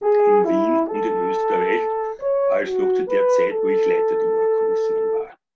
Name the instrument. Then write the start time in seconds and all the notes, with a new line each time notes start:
horn
0.01 G#4
0.44 E4
0.86 A4
2.19 C#5
2.64 F#4
3.07 B4
3.50 A4